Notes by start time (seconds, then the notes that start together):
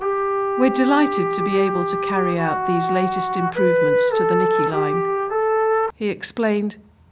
0.00 G4
2.36 F#4
3.54 B4
4.11 A4
4.72 G4
5.30 A4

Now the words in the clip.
We're delighted to be able to carry out these latest improvements to the Nicky line. He explained,